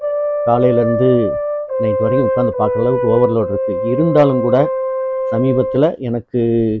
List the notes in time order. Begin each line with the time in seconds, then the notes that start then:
0.00 D5
1.69 C5
2.52 B4
3.38 C5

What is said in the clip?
காலையிலேருந்து நைட் வரைக்கும் உட்காந்து பார்க்குற அளவுக்கு ஓவர்லோட் இருக்குது இருந்தாலும் கூட சமீபத்தில் எனக்கு